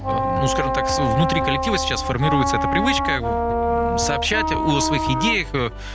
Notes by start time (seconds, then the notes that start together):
0.00 C4
2.15 C#4
3.18 A#3
4.29 D#4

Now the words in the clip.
ну, скажем так, внутри коллектива сейчас формируется эта привычка сообщать о своих идеях, э,